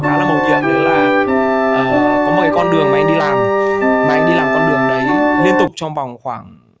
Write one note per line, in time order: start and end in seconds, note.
0.00 0.62 D4
0.00 0.62 F#4
0.00 0.31 D5
0.00 0.62 A5
0.31 0.63 C5
0.62 0.93 E4
0.62 1.88 G4
0.62 1.26 B4
0.62 1.25 G5
0.93 1.24 D4
1.26 1.89 C4
1.26 1.89 E5
1.26 2.53 A5
1.88 2.54 D4
1.88 2.49 F#4
1.88 3.79 D5
2.49 5.01 G4
2.55 3.81 G3
2.55 3.80 A#5
3.79 5.04 C4
3.79 4.42 D#5
3.79 5.67 A5
4.42 5.05 E5
5.04 5.67 D4
5.04 5.67 F#4
5.04 5.38 D5
5.38 5.67 C5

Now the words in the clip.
khá là mầu nhiệm đấy là uh, có một cái con đường mà anh đi làm mà anh đi làm con đường đấy liên tục trong vòng khoảng